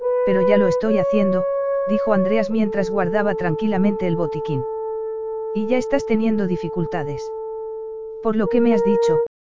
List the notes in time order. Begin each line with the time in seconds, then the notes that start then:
0.00 B4
0.85 C#5
2.50 A4
8.43 A#4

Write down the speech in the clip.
pero ya lo estoy haciendo, dijo Andreas mientras guardaba tranquilamente el botiquín. Y ya estás teniendo dificultades. Por lo que me has dicho,